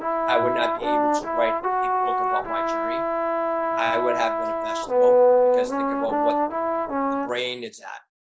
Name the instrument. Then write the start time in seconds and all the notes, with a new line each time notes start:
trombone
0.00 E4
0.81 D4
1.22 E4
1.63 F#4
2.44 E4
4.87 B3
5.68 C#4
6.10 D4
6.50 E4
6.88 C#4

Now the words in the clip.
I would not be able to write a book about my journey. I would have been a vegetable because think about what the brain is at